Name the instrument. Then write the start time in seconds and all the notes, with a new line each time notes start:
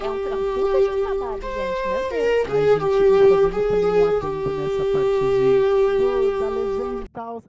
viola
0.00 G4
1.42 C5
2.10 A#4
2.48 G#4
2.79 G4
3.52 G#4
4.20 G4